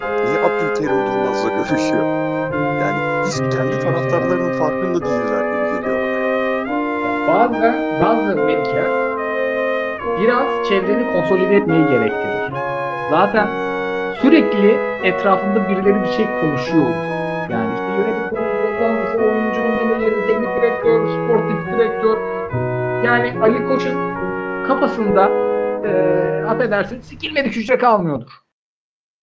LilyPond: <<
  \new Staff \with { instrumentName = "trumpet" } { \time 4/4 \tempo 4 = 72 f''4 g''2 f''4 | dis''2 d''4 dis''4 | f''4 g''4 f''4 dis''4 | cis''4 dis''4 f''8 fis''8 gis''4 |
fis''4 e''2 dis''4 | gis''4 fis''4 e''4 dis''4 | e''8 dis''8 cis''2 b'4 | cis''4 ais'4 gis'4 fis'4 | }
  \new Staff \with { instrumentName = "horn" } { \time 4/4 c''4 b'4 c''4. b'8 | c''2 d''4 c''4 | ais'2 c''2 | ais'4. gis'4. cis''8 b'8 |
ais'4 b'4 cis''4 b'4~ | b'4 ais'4 b'8 cis''8 b'4~ | b'2 ais'4 fis'4 | gis'4 fis'4 dis'2 | }
  \new Staff \with { instrumentName = "trombone" } { \time 4/4 gis'4 d'4 dis'4 f'4 | g'2 gis'4 g'4 | f'4 dis'4 c'2 | f'4 dis'4 cis'8 dis'8 f'4 |
cis'4 gis'4 fis'2 | e'8 dis'8 cis'4 gis'4 fis'4 | e'8 fis'8 gis'4 fis'8 e'8 dis'4 | cis'2 b4 ais4 | }
  \new Staff \with { instrumentName = "tuba" } { \time 4/4 gis4 g4 dis4 d4 | c4 c'4 b4 c'4 | d'4 dis'4 a2 | ais4 c'4 cis'4 cis4 |
fis4 gis4 ais4 b4 | e4 fis4 gis8 ais8 b8 ais8 | gis8 fis8 e4 fis4 b,4 | f4 fis4 gis4 dis4 | }
>>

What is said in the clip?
niye Abdülkerim Durmaz'la görüşüyor? Yani hiç kendi taraftarlarının farkında değiller gibi geliyor bana ya. Ya bazen bazı mevkiler biraz çevreni konsolide etmeyi gerektirir. Zaten sürekli etrafında birileri bir şey konuşuyor olur. Yani işte yönetim kurulu toplantısı, oyuncunun menajeri, teknik direktör, sportif direktör. Yani Ali Koç'un kafasında e, affedersin sikilmedik hücre kalmıyordur.